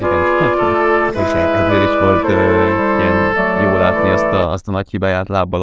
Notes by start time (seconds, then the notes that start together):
0.00 B3 F4 G#4 D5
0.57 A3 A4
1.13 G#3 E4 B4 E5
1.69 D5
2.21 A3 A4 C5
2.76 G3
3.34 F#3 A3 D5
3.92 E3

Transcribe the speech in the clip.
Igen. És ezért is volt uh, ilyen jó látni azt a, azt a nagy hibáját lábbal